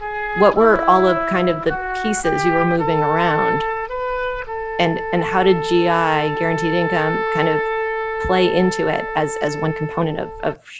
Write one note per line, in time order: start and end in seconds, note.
0.00 0.55 G#4
0.55 1.66 E4
1.68 2.23 F#4
2.23 2.78 G4
2.78 3.89 A4
3.89 4.44 B4
4.46 10.56 A4